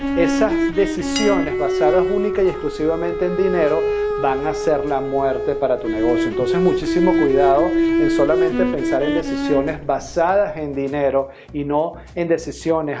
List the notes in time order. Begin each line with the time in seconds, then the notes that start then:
0.00 C#4
0.48 E4
0.73 D#4
1.00 C#4
1.46 F#4
2.44 G#4
5.85 E4
6.31 F#4
6.84 E4
7.29 F#4
7.55 E4
8.28 F#4
8.50 B3
8.79 E4
9.00 D4
9.23 C#4